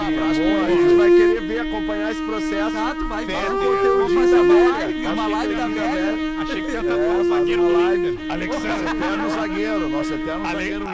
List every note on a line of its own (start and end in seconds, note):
0.00 0.67 D#4
0.67 1.35 F4
1.35 3.40 D#4
3.41 4.07 G4
4.07 4.73 F4
4.73 6.78 D#4
6.80 8.16 F4
8.17 10.86 D#4